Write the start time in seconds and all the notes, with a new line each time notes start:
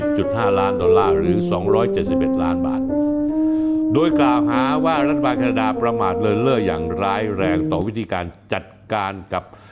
0.00 D4
0.21 C#4
0.40 B3
0.81 A3
1.02 G3
1.23 F3
1.64 G3
2.05 C4
2.88 D4
3.28 D#4
4.10 D4
4.51 C4
4.94 D4
5.35 C4
5.74 A#3
7.39 D#3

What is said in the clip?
10.5 ล้านดอลลาร์หรือ 271 ล้านบาท โดยกล่าวหาว่ารัฐบาลแคนาดาประมาทเลินเล่ออย่างร้ายแรงต่อวิธีการจัดการกับ